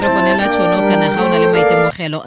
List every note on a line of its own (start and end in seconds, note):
0.00 0.40 C4
0.00 0.39 E4
0.00 0.38 C5
0.00 0.40 A5
0.39 0.76 A#3
0.39 1.15 D4
0.39 0.78 D5
0.39 1.54 G5
0.76 1.14 G3
0.76 1.16 A#4
1.15 1.54 A3
1.15 1.91 A4
1.15 1.53 C5
1.53 1.91 A#3
1.53 1.91 D5
1.53 1.91 F5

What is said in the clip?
re go neela tšhono kana ga o na le maitemogelo